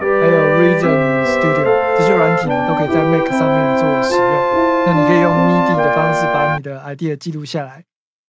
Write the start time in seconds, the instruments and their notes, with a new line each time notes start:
0.00 tuba G3, trombone G4, horn B4, trumpet D5
0.82 tuba C4, horn C5, trumpet E5
1.23 tuba B3
1.63 tuba A3, trombone A4, trumpet F5
2.43 tuba B3, trombone D4, horn D5, trumpet G5
2.87 tuba E4, trombone G4, horn B4
3.28 tuba C4, trombone E4, horn C5
4.09 tuba F4, trombone F4, trumpet A5
4.53 tuba E4
4.91 tuba D4, horn D5
5.35 tuba C4
5.74 tuba A#3, trumpet G5